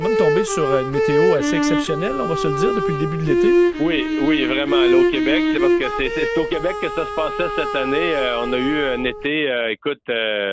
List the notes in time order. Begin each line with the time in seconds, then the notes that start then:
0.00 A4
0.47 G4
0.93 A4
1.38 D4
1.86 G4
3.26 F4
3.73 D#4
4.68 F4
5.12 D#4
5.57 F4
5.82 G#4
6.04 A#4
6.51 G#4